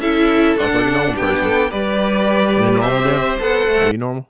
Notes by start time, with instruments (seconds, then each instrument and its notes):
0.00 cello C#4, viola E4, violin A4 E5
0.56 cello D4, viola D4, violin F#5
1.14 cello B3, violin G4 G5
1.43 violin A4
1.70 cello G3, viola G4, violin B4 D5
2.80 cello C4, violin C5 E5
3.39 cello B3, viola A4, violin F#5
3.67 cello A3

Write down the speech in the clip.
Talk like a normal person. You're normal, Dan. Are you normal?